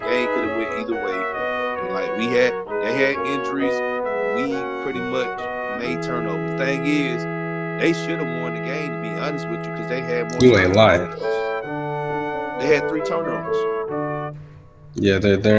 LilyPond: <<
  \new Staff \with { instrumentName = "trumpet" } { \time 4/4 \tempo 4 = 134 e''2 fis''8 e''8 dis''4 | cis''2 b'4 cis''4 | dis''4 e''4 fis''2 | dis''4 e''2.~ |
e''1~ | e''1~ | e''4 g''4 fis''2~ | fis''4 e''8 d''8 cis''4 d''4 | }
  \new Staff \with { instrumentName = "horn" } { \time 4/4 b'4 cis''2~ cis''8 b'8~ | b'4 ais'4 gis'4 fis'4~ | fis'4 gis'4 fis'4 ais'4 | b'1~ |
b'1~ | b'1~ | b'4 cis''4 a'2 | b'2 a'2 | }
  \new Staff \with { instrumentName = "trombone" } { \time 4/4 gis'2 fis'2~ | fis'2 dis'4 cis'4 | b2 cis'4 fis'4~ | fis'4 gis'2.~ |
gis'1~ | gis'1~ | gis'4 e'4 d'2~ | d'4 e'2 fis'4 | }
  \new Staff \with { instrumentName = "tuba" } { \time 4/4 e'8 dis'8 cis'8 b8 ais4 b4 | fis2 gis4 ais4 | b4 gis4 ais4 fis4 | b4 e2.~ |
e1~ | e1~ | e4 a4 d4 d'8 cis'8 | b8 a8 g8 e8 a4 d4 | }
>>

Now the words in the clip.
game could have went either way. And like we had, they had injuries. We pretty much made turnovers. Thing is, they should have won the game. To be honest with you, because they had more. You ain't lying. They had three turnovers. Yeah, there there